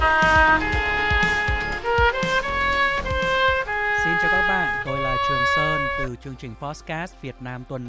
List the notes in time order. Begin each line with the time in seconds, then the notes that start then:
0.00 D#4
0.59 G#4
1.83 A#4
2.12 C5
2.42 C#5
3.04 C5
3.65 G#4
4.85 C#5